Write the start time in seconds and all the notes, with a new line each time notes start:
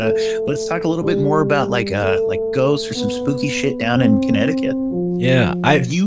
0.00 A3
1.01 G3
2.00 A3
2.95 B3
3.93 C4
4.90 F3